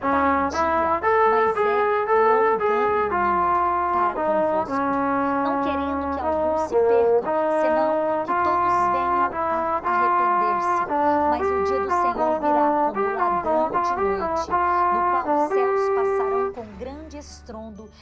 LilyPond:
\new Staff \with { instrumentName = "trombone" } { \time 4/4 \tempo 4 = 116 cis'4 e'4 a'4 gis'4 | a'4 gis'4 f'2 | dis'4 cis'2. | dis'4 ais4 dis'2 |
f'2 e'4 f'4~ | f'4 d'4 g'4 f'8 dis'8 | d'4 g'8 f'8 dis'8 f'8 g'8 e'8 | f'4. d'8 g'2 | }